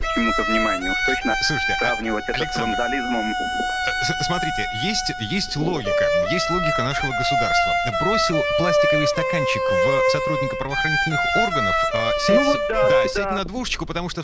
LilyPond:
\new Staff \with { instrumentName = "violin" } { \time 4/4 \tempo 4 = 146 e''2 fis''4 g''4~ | g''4 fis''2.~ | fis''1~ | fis''2~ fis''16 d''4 e''8.~ |
e''8. f''16 g''16 f''2 e''8.~ | e''16 d''2 c''4.~ c''16~ | c''2 g''4 f''4 | e''4 d''2 c''4 | }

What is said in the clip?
к чему-то внимание. Уж точно Слушайте, а- сравнивать это с Александр, вандализмом. Э, с- Смотрите, есть, есть логика, есть логика нашего государства. Бросил пластиковый стаканчик в сотрудника правоохранительных органов, а, сядь, Ну вот да, да, сядь да. на двушечку, потому что